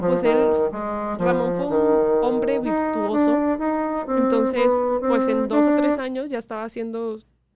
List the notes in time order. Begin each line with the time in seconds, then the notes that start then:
0.00 F3
0.22 D#3
0.71 G#3
1.18 F3
1.69 D#3
2.63 D#4
3.11 D4
3.58 D#4
4.06 C4
4.54 B3
5.00 C4
5.51 D4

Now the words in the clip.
Pues él, Ramón fue un hombre virtuoso, entonces, pues en dos o tres años ya estaba haciendo